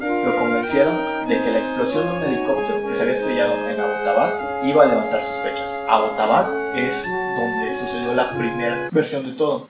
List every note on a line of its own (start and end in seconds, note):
0.00 0.62 D4
0.00 0.65 F4
0.00 1.26 A#4
0.00 0.62 F5
0.62 1.90 D#4
0.62 0.95 D#4
0.62 1.25 G5
0.95 1.26 C#4
1.25 1.88 C4
1.25 1.87 C5
1.25 3.75 G#5
1.87 2.19 C#4
1.87 2.20 F4
1.87 2.81 C#5
2.20 2.51 D#4
2.20 2.50 F#4
2.50 4.39 G#3
2.50 2.79 G#4
2.79 3.10 C#4
2.79 3.14 A#4
3.14 3.73 D#4
3.14 4.37 C5
3.73 6.39 G#4
3.73 4.38 F#5
4.37 6.43 C#4
4.37 8.58 C#5
4.37 6.41 F5
6.42 6.72 A3
6.42 7.05 C#4
6.42 7.03 F#5
6.72 7.03 G#3
7.03 7.67 F#3
7.03 8.28 F#4
7.03 7.65 A5
7.65 8.30 C#4
7.65 8.90 G#5
8.28 8.90 C#3
8.28 8.90 F4
8.58 8.90 B4